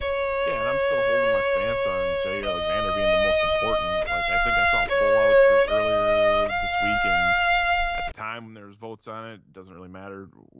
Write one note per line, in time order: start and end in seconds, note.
0.00 2.42 C#5
2.42 4.04 D#5
4.07 4.88 F5
4.89 5.67 C#5
5.67 6.48 D#5
6.48 8.10 F5